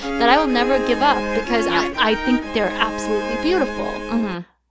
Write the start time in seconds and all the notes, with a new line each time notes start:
0.00 C#4 G#4 F5
0.27 G5
0.47 C4 D#4 G#5
0.97 G#3 C5
1.43 C#4 F4 C#5
1.92 D#4 A#4 G5
2.42 G#3 C5 G#5